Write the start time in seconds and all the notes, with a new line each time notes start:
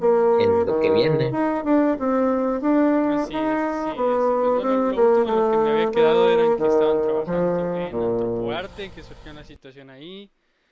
0.00 A#3
0.67 D#3
1.31 D#4
1.64 D4
1.99 C4
2.61 D4
3.32 D#4
3.95 B3
4.61 C4
4.95 A#3
5.25 A3
5.93 A#3
6.58 D#3
7.26 F3
7.90 A#2